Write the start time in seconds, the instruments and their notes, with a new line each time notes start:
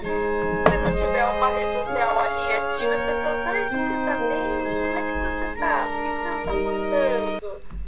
0.00 tuba G#3, saxophone D#4, violin C5, clarinet G#5
0.92 saxophone G#4, clarinet D#5
1.84 tuba C#4, violin C#5, clarinet F5
2.77 tuba A#3, saxophone A#4, clarinet G5
3.70 tuba C4, saxophone D#4, violin C5
4.18 tuba A#3
4.63 tuba G#3, clarinet G#5
5.54 saxophone D4, violin A#4, clarinet A#5
6.48 tuba G3, saxophone D#4, clarinet D#5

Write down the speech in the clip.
Se não tiver uma rede social ali ativa, as pessoas, ai, você tá bem? Como é que você tá? Por que, que você não tá postando?